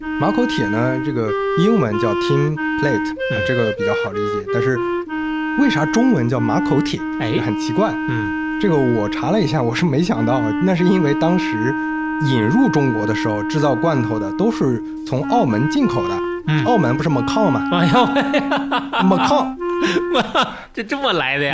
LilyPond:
\new Staff \with { instrumentName = "clarinet" } { \time 4/4 \tempo 4 = 95 dis'2 g'4 f'4 | dis'4 c''4 ais'8 gis'8 g'8 f'8 | dis'2 d'4 dis'4~ | dis'1 |
d'4 dis'2.~ | dis'1 | cis'8 dis'8 f'4 dis'4 cis'4~ | cis'2 c'4 f'4 | }